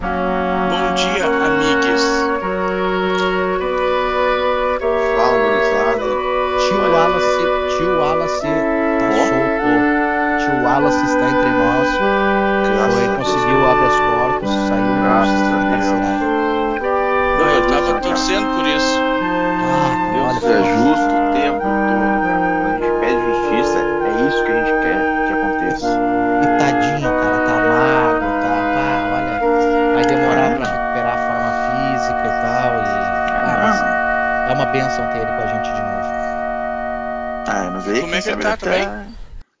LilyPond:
<<
  \new Staff \with { instrumentName = "flute" } { \time 4/4 \tempo 4 = 50 fis'4 cis''2 d''4 | e''4 d''2 e''4 | fis''4 g''2 a''4 | g''1 |
a''4 f''4 g''4 gis''4 | g''4. f''4 dis''4 f''8~ | f''4. dis''2~ dis''8~ | dis''1 | }
  \new Staff \with { instrumentName = "oboe" } { \time 4/4 cis'4 fis'4 ais'4 b'4 | cis''4 b'2 a'4~ | a'4 b'2 d''4 | b'4. c''8 d''4 c''4~ |
c''4 ais'2.~ | ais'2 gis'8 fis'4 b'8~ | b'8 ais'8 gis'8 fis'2~ fis'8~ | fis'1 | }
  \new Staff \with { instrumentName = "clarinet" } { \time 4/4 ais4 cis'4 fis'2 | g'4 fis'2 e'4 | d'2 g'4 fis'4 | d'2 g'8 f'8 dis'4~ |
dis'4 d'4 dis'4 f'4~ | f'8 dis'4 d'4 dis'4.~ | dis'8 d'4 ais2~ ais8~ | ais1 | }
  \new Staff \with { instrumentName = "bassoon" } { \time 4/4 fis4 ais4 fis4 b4 | ais4 b2 cis'4 | d'4 b4 g4 d4 | g4. a8 b4 c'4 |
f4 ais8 gis8 g8 f8 dis8 d8 | dis4. ais,4 b8 ais8 gis8~ | gis8 ais4 dis2~ dis8~ | dis1 | }
>>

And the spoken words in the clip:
Bom dia, amigues. Fala, gurizada. Tio Olha. Wallace, tio Wallace tá Ó. solto. Tio Wallace está entre nós. Graças Foi, a Deus, conseguiu o habeas corpus, saiu do Graças a sistema carcerário. Deus. Deus Ah, é eu justo, tava né, cara? torcendo por isso. Ah, cara, Deus olha, é finalmente. justo o tempo todo, cara. Quando a gente pede justiça, é isso que a gente quer que aconteça. E tadinho, cara, tá magro, tá, pá, olha, vai demorar Caramba. pra recuperar a forma física e tal, e É, ah, é uma benção ter ele com a gente de novo. Ah, mas aí Como é que ele sabe tá até-